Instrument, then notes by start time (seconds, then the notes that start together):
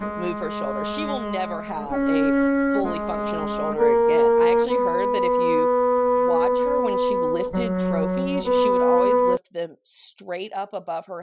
bassoon
0.00 G#3
1.90 C#4
2.83 G#3
3.77 A#3
4.67 B3
7.52 F#3
8.43 B3